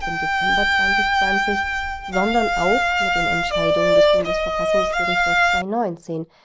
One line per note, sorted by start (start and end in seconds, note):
0.00 2.11 G5
2.11 3.50 F5
3.50 4.21 D5
4.24 4.93 D#5
4.93 5.62 F5